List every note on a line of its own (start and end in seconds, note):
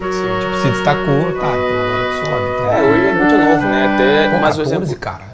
0.00 1.35 F#3
0.00 2.70 F#4
0.00 1.34 A#4
0.00 1.35 C#5
1.34 2.27 B2
1.34 2.69 B4
1.34 2.70 D#5
2.27 2.71 B3
2.69 3.16 C#4
2.69 3.11 E4
2.69 3.59 A4
2.69 3.15 E5
3.11 4.47 D4
3.11 3.61 D4
3.11 3.60 F#5
3.59 4.50 G3
3.59 4.49 B4
3.59 4.50 G5